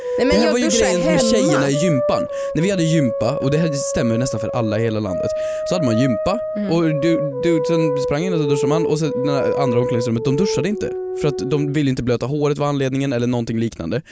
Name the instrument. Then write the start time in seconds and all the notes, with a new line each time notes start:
horn
0.00 B4
0.60 C5
1.72 D5
2.27 C#5
2.56 B4
2.71 C#5
5.04 D#5
6.79 C#5
7.31 B4
8.17 A4
9.01 B4
10.13 A4
10.68 F#4